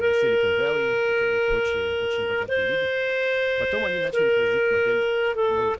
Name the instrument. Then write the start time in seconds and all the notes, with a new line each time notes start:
clarinet
0.00 A#4
2.48 C5
4.12 A#4
5.35 A4